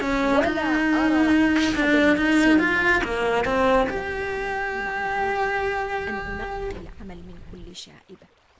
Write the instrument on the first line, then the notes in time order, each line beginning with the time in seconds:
cello
0.00 C#4
0.44 D#4
1.75 D4
2.17 D#4
2.59 F4
3.04 A#3
3.45 C4
3.89 G4